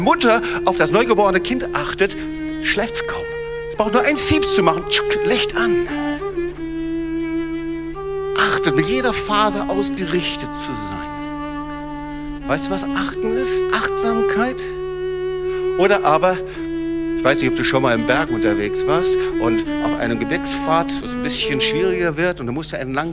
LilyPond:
\new Staff \with { instrumentName = "viola" } { \time 4/4 \tempo 4 = 87 f'2. dis'4 | ais'4. gis'8 g'4 gis'4 | f'8 d'8 g'16 f'16 e'2 g'8~ | g'4. cis'4 d'4.~ |
d'2 cis'4 fis'4 | g'4 fis'2. | e'2 d'8 e'8 fis'4 | e'8 d'8 cis'4. b8 a4 | }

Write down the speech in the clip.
Mutter auf das neugeborene Kind achtet, schläft es kaum. Es braucht nur ein Fieps zu machen, tschuck, Licht an. Achtet, mit jeder Faser ausgerichtet zu sein. Weißt du, was Achten ist? Achtsamkeit? Oder aber ich weiß nicht, ob du schon mal im Bergen unterwegs warst und auf einem Gebirgspfad, wo es ein bisschen schwieriger wird und du musst da entlang